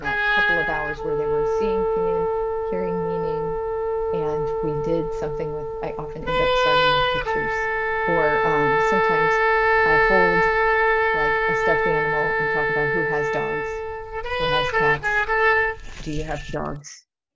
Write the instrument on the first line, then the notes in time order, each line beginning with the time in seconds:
oboe
0.03 G#4
0.97 A4
6.26 B4
7.25 A4
14.24 B4
14.72 A4
15.02 G#4
15.27 A4